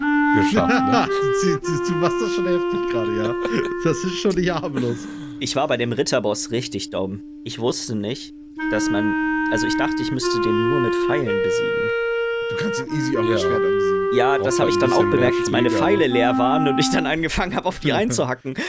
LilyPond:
\new Staff \with { instrumentName = "clarinet" } { \time 4/4 \tempo 4 = 112 d'4 c'4 g'4 f'4~ | f'1 | d'1~ | d'1 |
dis'2. f'4~ | f'4 ais'2. | dis'8 f'8 g'2 f'4~ | f'4 e'4 c'2 | }